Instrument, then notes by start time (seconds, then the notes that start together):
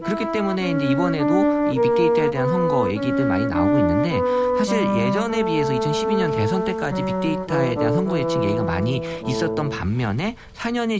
bassoon
0.00 E4
0.59 C#4
1.17 D4
1.75 A#3
2.34 B3
2.94 C#4
3.52 D4
4.09 B3
4.66 G3
5.27 A3
6.89 F#3
7.46 E3
7.73 D3
8.03 E3
9.20 A2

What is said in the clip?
그렇기 때문에 이제 이번에도 이 빅데이터에 대한 선거 얘기들 많이 나오고 있는데 사실 예전에 비해서 2012년 대선 때까지 빅데이터에 대한 선거 예측 얘기가 많이 있었던 반면에 4년이